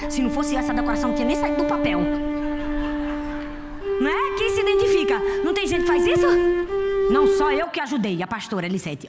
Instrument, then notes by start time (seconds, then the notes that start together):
viola
0.00 D4
3.81 G4
5.71 F4
6.68 G4